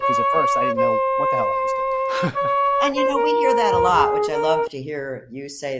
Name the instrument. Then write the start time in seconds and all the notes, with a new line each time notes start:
saxophone
0.00 C#5
0.75 C5
2.33 C#5
2.94 C5
3.13 A#4
3.91 G#4
4.29 A#4